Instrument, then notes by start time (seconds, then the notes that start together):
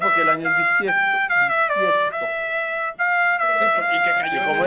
trumpet
0.00 E5
0.44 F5
0.86 G5
1.29 F5
1.49 E5
1.69 D5
2.11 E5
2.98 F5
3.39 E5
3.81 F5
4.22 G5